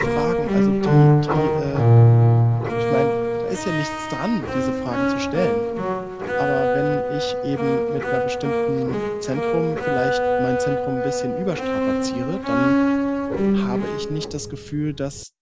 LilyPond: \new Staff \with { instrumentName = "double bass" } { \time 4/4 \tempo 4 = 135 ais4 g4 d4 dis4 | ais,2 ais2 | dis'2 c'4 cis'4 | ais4 fis4 b2~ |
b4 ais4 b4 ais4 | gis4 ais4 b2~ | b2 c'2 | cis'2 g4 gis4 | }